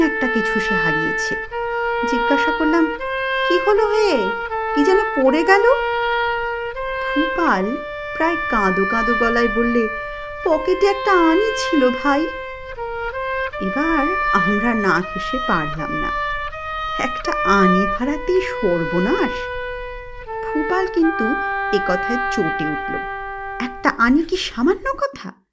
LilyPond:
\new Staff \with { instrumentName = "oboe" } { \time 4/4 \tempo 4 = 80 a'2 ais'2 | c''4 ais'4 a'4 ais'4~ | ais'4 c''4 d''2~ | d''2 c''2~ |
c''4 ais'8 c''8 d''2 | dis''4 d''4 dis''4 d''4 | b'2. a'4 | g'1 | }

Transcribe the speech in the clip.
একটা কিছু সে হারিয়েছে। জিজ্ঞাসা করলাম, কি হলো হে? কি যেন পড়ে গেল? ভূপাল প্রায় কাঁদো কাঁদো গলায় বললে, পকেটে একটা আনি ছিল ভাই। এবার আমরা না হেসে পারলাম না। একটা আনি হারাতেই সর্বনাশ। ভূপাল কিন্তু এ কথায় চটে উঠল। একটা আনি কি সামান্য কথা?